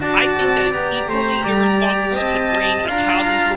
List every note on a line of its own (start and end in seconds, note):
0.00 0.37 D4
0.00 0.70 F#4
0.00 1.09 D5
0.00 0.71 A5
0.37 0.71 C4
0.70 1.07 B3
0.70 2.84 G4
0.70 2.15 A#5
1.07 1.43 A3
1.07 1.43 C5
1.43 2.15 G3
1.43 2.15 D5
2.15 2.87 C4
2.15 2.86 D#5
2.15 2.87 A5
2.84 3.55 D4
2.84 3.55 F4
2.84 3.55 F5
2.84 3.55 A#5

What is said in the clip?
I think that it's equally irresponsible to bring a child into the